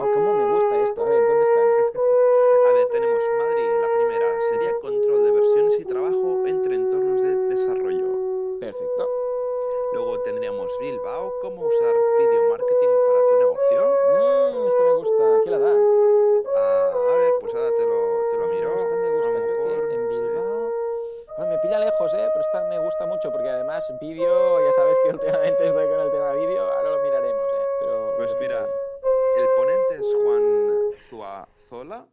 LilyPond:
\new Staff \with { instrumentName = "horn" } { \time 4/4 \tempo 4 = 62 gis'4 ais'4 b'4 ais'4~ | ais'4 gis'4 fis'2~ | fis'4 b'2. | ais'4 b'4 cis''4 b'8 a'8 |
gis'4 cis''8 b'8 ais'2~ | ais'2 dis''2~ | dis''4 c''4 cis''2~ | cis''2 c''4 gis'4 | }